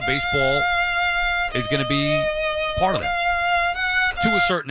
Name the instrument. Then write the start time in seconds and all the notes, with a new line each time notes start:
violin
0.00 F5
1.51 D#5
3.01 F5
3.74 F#5
4.16 F5